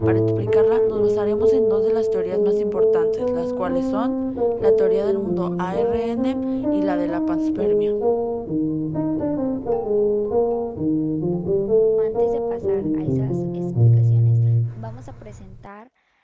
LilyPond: \new Staff \with { instrumentName = "tuba" } { \time 4/4 \tempo 4 = 131 a,4 a4 gis4 a4~ | a4 gis4 a4 b4 | c'4. ais8 a4 g8 f8~ | f8 ais4 c'4 d'4 dis'8~ |
dis'8 gis4 ais4 dis4 dis'8 | d'8 c'8 ais8 gis4 ais4 dis8~ | dis8 f8 g8 a4 ais4 g8 | dis8 c8 f4 ais,2 | }